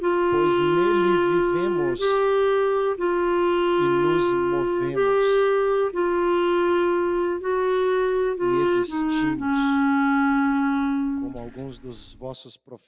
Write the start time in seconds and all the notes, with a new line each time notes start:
0.00 F4
1.98 G4
2.97 F4
4.93 G4
5.92 F4
7.40 F#4
8.36 F4
8.87 D#4
9.36 C#4